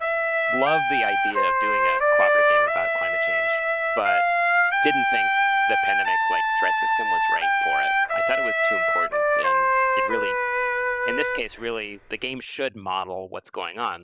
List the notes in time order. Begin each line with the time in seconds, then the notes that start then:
0.00 E5
0.66 G5
1.34 C5
2.00 D5
2.67 E5
4.04 F5
4.71 G5
6.05 A5
7.40 G5
8.09 E5
9.11 D5
9.43 C5
10.08 B4